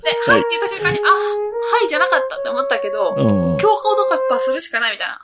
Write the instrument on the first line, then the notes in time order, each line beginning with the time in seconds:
horn
0.02 A#4
0.77 G#4
1.52 A#4
1.93 C5
2.33 C#5
3.82 C5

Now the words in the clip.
で、はいって言った瞬間に、あ、はいじゃなかったって思ったけど、うん。強行とかするしかないみたいな。